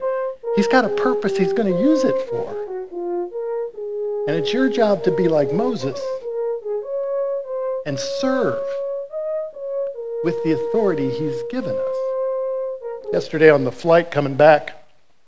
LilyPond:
\new Staff \with { instrumentName = "horn" } { \time 4/4 \tempo 4 = 145 c''4 ais'4 gis'4 g'4 | c''4. ais'8 gis'8 fis'8 f'4 | ais'4 gis'2. | ais'4 gis'4 c''16 cis''16 c''8 ais'4 |
gis'8 cis''4. c''4 cis''4~ | cis''2 dis''4 cis''4 | ais'1 | c''2. ais'8 gis'8 | }